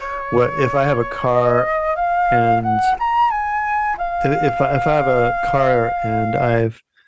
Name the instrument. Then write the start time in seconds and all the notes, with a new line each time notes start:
flute
0.00 C#5
1.32 D#5
1.95 F5
2.62 F#5
2.99 A#5
3.30 G#5
3.97 F5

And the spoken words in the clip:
What if I have a car and if I, if I have a car and I've